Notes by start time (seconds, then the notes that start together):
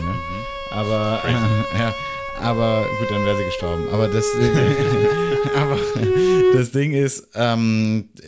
0.00 C#5
2.42 C5
3.60 G#4
6.00 F#4